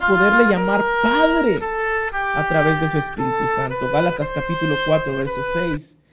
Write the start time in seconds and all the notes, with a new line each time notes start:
0.00 F4
0.55 A#4
1.60 A4
2.12 G4
3.18 A4
3.69 B4
4.20 C5
5.25 B4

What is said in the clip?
poderle llamar Padre a través de su Espíritu Santo. Gálatas capítulo 4, verso 6.